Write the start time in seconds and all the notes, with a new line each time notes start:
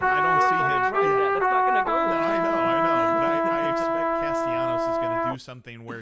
0.01 F#4
0.94 G4
1.40 F#4
1.86 E4